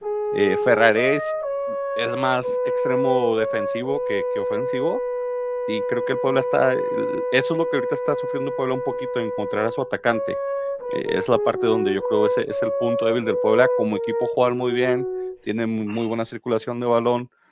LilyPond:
\new Staff \with { instrumentName = "horn" } { \time 4/4 \tempo 4 = 125 gis'2 dis''4 cis''4~ | cis''4 b'2 cis''4 | b'1~ | b'1~ |
b'1~ | b'4 cis''4. b'8 ais'8 gis'8 | fis'4 b'4 cis''4. b'8~ | b'4 ais'4 fis'2 | }